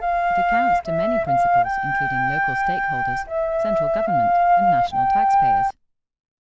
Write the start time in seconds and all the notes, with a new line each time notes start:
0.00 F5
0.84 E5
1.26 F5
1.64 G5
3.27 E5
4.07 F5
4.91 G5